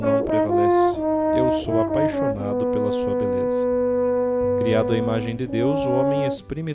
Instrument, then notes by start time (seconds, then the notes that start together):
horn
0.01 C#4
0.26 D#4
0.48 F4
0.93 D#4
1.65 E4
1.88 D#4
2.11 C#4
2.37 B3
5.46 C#4